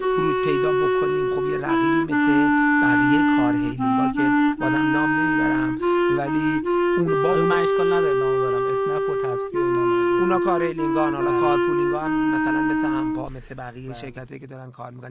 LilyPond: \new Staff \with { instrumentName = "clarinet" } { \time 4/4 \tempo 4 = 145 fis'1 | e'4 d'2.~ | d'4 c'4 d'4 dis'4~ | dis'2 f'4 dis'4 |
f'4 g'2.~ | g'2. f'4~ | f'2 e'4 f'4~ | f'4 dis'2. | }